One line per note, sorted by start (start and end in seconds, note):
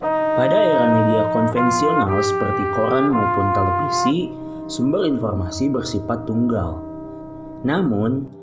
0.02 1.55 D#4
1.55 2.06 F4
2.07 3.10 G4
3.12 4.13 F4
4.13 8.27 D#4